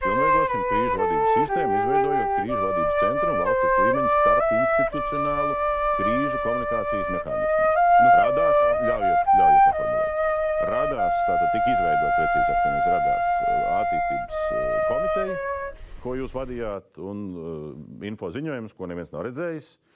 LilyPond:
\new Staff \with { instrumentName = "flute" } { \time 4/4 \tempo 4 = 122 c''4 b'4 a'4 g'4~ | g'4 d''2 c''4 | d''4 e''4 d''2~ | d''2~ d''8. dis''4 f''16~ |
f''8. d''4 dis''8 f''8 g''4 dis''16~ | dis''2~ dis''16 f''4.~ f''16~ | f''1~ | f''4 dis''2 cis''4 | }